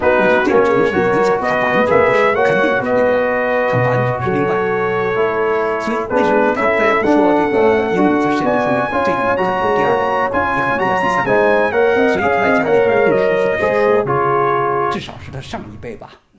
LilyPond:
<<
  \new Staff \with { instrumentName = "trumpet" } { \time 4/4 \tempo 4 = 128 b'4 cis''2 dis''4 | e''4 fis''4 dis''2~ | dis''4 cis''2.~ | cis''4 b'4 e''4 fis''4~ |
fis''2 gis''2 | ais''2 gis''4 ais''4 | gis''4 fis''4 f''4 fis''8 f''8 | dis''2 cis''2 | }
  \new Staff \with { instrumentName = "horn" } { \time 4/4 fis'4. gis'8 ais'4 b'4~ | b'4 cis''4 b'2~ | b'4 a'2.~ | a'4 gis'4 a'2~ |
a'2 d''4 cis''4~ | cis''1 | c''4 cis''8 dis''8 f''8 dis''8 cis''4~ | cis''4 c''4 gis'2 | }
  \new Staff \with { instrumentName = "trombone" } { \time 4/4 dis'4 cis'4 fis'2 | gis'4 fis'2.~ | fis'2. e'4~ | e'4 d'4 e'4 d'4 |
a4 fis'2 f'4 | fis'2 f'4 fis'8 f'8 | dis'4 ais'4 gis'4 ais'4~ | ais'4 gis'4 f'2 | }
  \new Staff \with { instrumentName = "tuba" } { \time 4/4 b4 ais4 fis4 b4 | ais8 gis8 ais4 b2 | b,4 fis2 a4~ | a4 b4 cis'4 d'4 |
cis'4 d'4 b4 cis'4 | fis8 gis8 ais4 cis'4 fis4 | gis4 ais8 c'8 cis'8 c'8 ais8 gis8 | fis4 gis4 cis2 | }
>>